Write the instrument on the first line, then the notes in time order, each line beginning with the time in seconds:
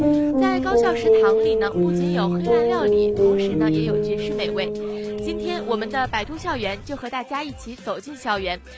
tuba
0.00 D4
0.32 C4
0.71 A#3
1.01 A3
1.74 F3
2.46 A#3
2.79 G#3
3.17 G3
3.51 D#3
3.85 G#3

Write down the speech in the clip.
在高校食堂里呢，不仅有黑暗料理，同时呢也有绝世美味。今天我们的百度校园就和大家一起走进校园，